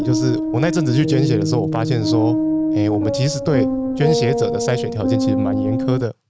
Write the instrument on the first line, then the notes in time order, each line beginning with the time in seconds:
tuba
0.00 D#4
1.00 D#3
2.00 D#4
3.00 C#4
3.51 C4
3.99 A#3
5.01 C4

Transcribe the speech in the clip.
就是我那阵子去捐血的时候，我发现说，哎，我们其实对捐血者的筛选条件其实蛮严苛的。